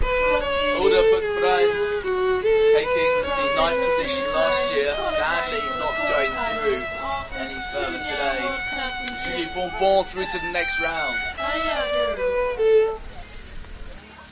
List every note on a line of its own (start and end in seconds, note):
0.01 0.40 B4
0.40 0.81 C#5
0.81 1.21 A4
1.21 2.02 G#4
2.04 2.43 F#4
2.43 2.82 A4
2.82 3.23 B4
3.23 3.63 C#5
3.64 4.04 B4
4.04 4.85 C#5
4.90 5.29 D#5
5.29 7.30 E5
7.30 10.14 F#5
10.16 10.54 A5
10.54 10.93 G5
10.93 11.33 F#5
11.37 11.75 E5
11.75 12.16 D5
12.16 12.57 B4
12.57 12.97 A4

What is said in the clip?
Oda Buchbrand taking the ninth position last year, sadly not going through any further today. Julie Bonbon through to the next round.